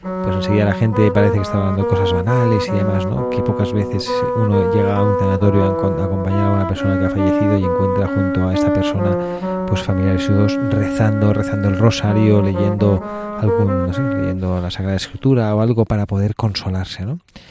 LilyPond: \new Staff \with { instrumentName = "bassoon" } { \time 4/4 \tempo 4 = 134 fis2 b8 ais8 gis4 | ais4 b4 fis4 b,4~ | b,4 b4 ais4 b4 | e2 e'4 cis'4 |
d'4 b4 cis'4 d'4 | f4 fis4 cis'2~ | cis'2. fis4 | f8 fis8 gis4 ais8 c'8 cis'4 | }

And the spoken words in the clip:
pues enseguida la gente parece que está hablando de cosas banales y demás, ¿no? Que pocas veces uno llega a un tanatorio a a acompañar a una persona que ha fallecido y encuentra junto a esta persona pues familiares suyos rezando, rezando el rosario, leyendo algún, no sé, leyendo la Sagrada Escritura o algo para poder consolarse, ¿no?